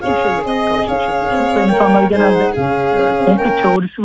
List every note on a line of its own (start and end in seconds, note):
0.00 0.45 C#4
0.00 1.69 G#4
0.00 0.43 C#5
0.00 0.42 F5
0.45 0.87 C4
0.45 0.87 D#5
0.45 0.86 D#5
0.86 1.30 C#4
0.86 2.12 C#5
0.86 1.67 F5
1.31 1.69 C4
1.67 2.11 A#3
1.67 2.11 A#4
1.67 2.09 G5
2.12 2.54 G#3
2.12 2.55 D#4
2.12 2.51 C5
2.12 2.33 G#5
2.33 2.54 F#5
2.51 2.97 C#3
2.51 3.76 C#4
2.51 3.35 G#4
2.51 3.37 F5
2.97 3.18 C#4
3.18 3.37 C4
3.37 3.76 A#3
3.37 3.76 A#4
3.37 3.76 G5